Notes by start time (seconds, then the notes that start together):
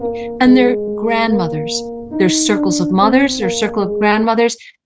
0.00 A#3
0.44 G#3
1.28 A#3
2.10 D#4
2.52 D4
3.00 C4
3.40 A#3
3.80 G#3